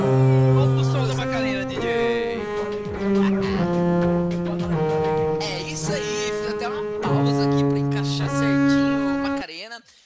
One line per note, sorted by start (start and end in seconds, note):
0.00 1.18 C3
1.18 1.76 C4
1.78 2.37 A#3
2.37 2.96 G#3
2.96 3.55 G3
3.57 4.73 F3
4.73 5.87 D#3
5.87 7.04 G#3
7.06 8.24 C#3
8.26 9.42 C#4